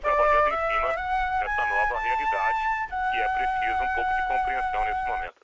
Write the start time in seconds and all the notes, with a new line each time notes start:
0.03 D5
0.50 E5
0.96 F#5
1.44 G#5
1.93 A5
2.89 F#5